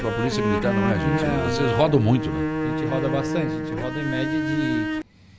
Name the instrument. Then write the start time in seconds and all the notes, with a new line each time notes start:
cello
0.00 A#3
0.30 G#3
0.63 G3
0.95 D#3
1.25 A#3
1.87 D#3
3.81 D#4